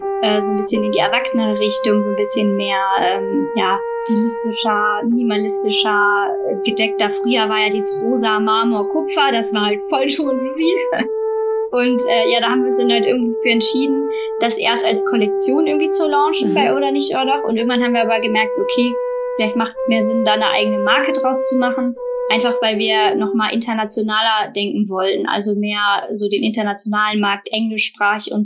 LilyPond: \new Staff \with { instrumentName = "horn" } { \time 4/4 \tempo 4 = 82 g'4 c''2. | ais'2. g'4~ | g'1~ | g'2 c''8 b'8 a'4 |
b'4 g'4 a'2 | g'2.~ g'8 a'8 | b'2. c''4~ | c''2 b'4 g'4 | }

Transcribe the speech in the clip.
äh, so ein bisschen in die erwachsene Richtung so ein bisschen mehr ähm, ja stilistischer, minimalistischer, äh, gedeckter. Früher war ja dieses rosa Marmor Kupfer, das war halt voll Joe und Ruby. Und äh, ja, da haben wir uns dann halt irgendwie für entschieden, das erst als Kollektion irgendwie zu launchen mhm. bei Oder nicht oder doch. Und irgendwann haben wir aber gemerkt, okay, vielleicht macht es mehr Sinn, da eine eigene Marke draus zu machen. Einfach weil wir nochmal internationaler denken wollen, also mehr so den internationalen Markt, englischsprachig und